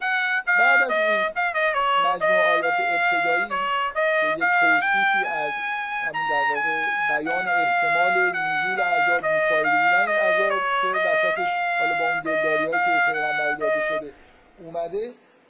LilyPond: \new Staff \with { instrumentName = "trumpet" } { \time 4/4 \tempo 4 = 137 fis''4 f''4 dis''4 f''8 dis''8 | cis''4 dis''4 f''2 | cis''4 dis''4 f''4 g''4 | gis''2 ais''4 gis''4~ |
gis''8 fis''8 f''2 fis''4 | f''4 dis''4 f''4 dis''4 | cis''4 dis''4 f''2 | dis''4 f''4 fis''4 dis''4 | }